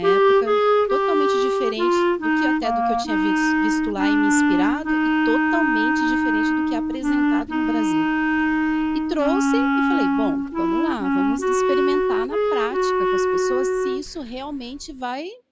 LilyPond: \new Staff \with { instrumentName = "clarinet" } { \time 4/4 \tempo 4 = 137 g'4 gis'4 g'2 | f'4 dis'4 ais4 dis'4~ | dis'4 d'2 dis'4~ | dis'1 |
d'4 dis'2.~ | dis'4 cis'2. | e'4 cis'4 fis'2 | gis'4 fis'2. | }